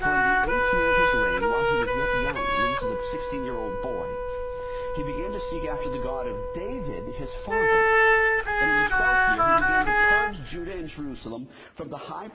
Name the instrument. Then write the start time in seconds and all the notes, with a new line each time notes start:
oboe
0.00 F#4
0.47 B4
1.40 A#4
1.86 B4
2.34 C#5
2.81 B4
7.49 A4
8.45 G#4
8.90 F#4
9.37 E4
9.60 F#4
9.85 G#4